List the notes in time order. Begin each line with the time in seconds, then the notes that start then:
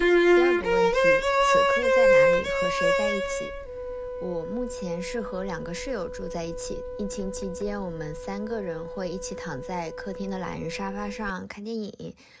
0.00 F4
0.63 A#4
0.93 C5
1.21 C#5
1.82 C5
2.43 C#5
3.65 B4